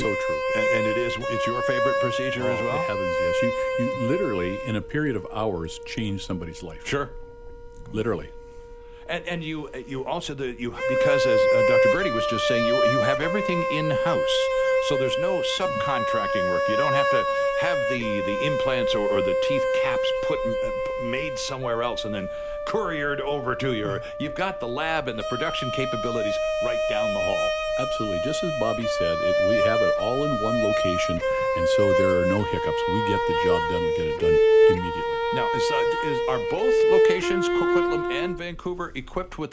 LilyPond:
\new Staff \with { instrumentName = "violin" } { \time 4/4 \tempo 4 = 50 c''4 cis''4 c''2 | ais'1~ | ais'4 c''4 d''4 c''4~ | c''4 cis''2 c''4~ |
c''2 d''2~ | d''4 dis''2. | d''4 dis''4 c''4 ais'4~ | ais'8 a'8 ais'4. a'8 f'4 | }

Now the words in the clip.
so true. And it is it's your favorite procedure oh, as well? heavens, yes. You you literally in a period of hours change somebody's life. Sure. Literally. And, and you you also the you because as uh, Dr. Brady was just saying you you have everything in house, so there's no subcontracting work. You don't have to have the the implants or, or the teeth caps put uh, made somewhere else and then couriered over to you. You've got the lab and the production capabilities right down the hall. Absolutely. Just as Bobby said, it, we have it all in one location, and so there are no hiccups. We get the job done. We get it done immediately. Now, is, uh, is are both locations, Coquitlam and Vancouver, equipped with